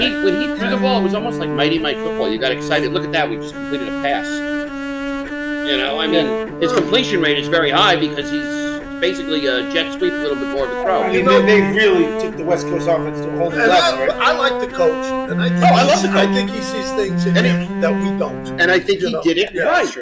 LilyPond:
\new Staff \with { instrumentName = "cello" } { \time 4/4 \tempo 4 = 102 d'4 g4 d4 a4 | d2 cis'4 d'4 | cis'4 d'4 a4 d4~ | d2 d'4 cis'4~ |
cis'4 d'8 cis'8 b8 a8 g4 | a4 d2 d'8 c'8 | b4 c'4 f4 g4 | c'4 f4 g4 c4 | }